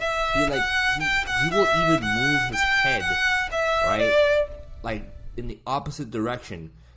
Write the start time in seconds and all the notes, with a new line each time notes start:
0.00 E5
0.52 F#5
1.00 G5
1.26 F#5
1.51 E5
2.02 F#5
2.52 G5
2.99 F#5
3.51 E5
3.98 D5